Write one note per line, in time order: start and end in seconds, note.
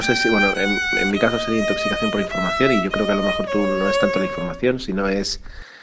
0.00 0.54 G5
0.54 1.12 F#5
1.14 2.29 D#5
2.29 2.87 E5
2.90 3.46 D#5
3.46 4.62 C#5